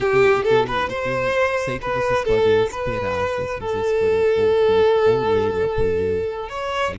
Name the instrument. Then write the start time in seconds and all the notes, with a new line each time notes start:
violin
0.00 G4
0.43 A4
0.67 B4
0.89 C5
1.81 B4
2.24 A4
2.71 B4
3.60 A4
6.49 C#5